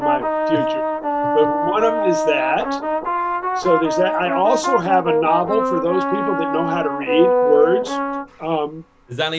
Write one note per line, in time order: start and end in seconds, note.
0.00 0.20 D4
0.22 1.02 D#4
1.02 1.77 D4
1.77 2.58 D#4
2.64 2.82 C#4
2.82 3.02 D#4
3.05 3.42 F4
3.42 3.62 F#4
3.64 3.84 F4
3.84 4.24 D#4
4.24 4.44 C#4
4.44 4.63 D#4
4.63 4.83 F4
4.83 5.03 C#4
5.03 5.23 A#3
5.23 5.44 D#4
5.47 5.86 C4
5.86 7.05 C#4
7.05 7.85 B3
7.86 8.27 C#4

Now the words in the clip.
my future, but one of them is that. So there's that. I also have a novel for those people that know how to read words. Um, there's only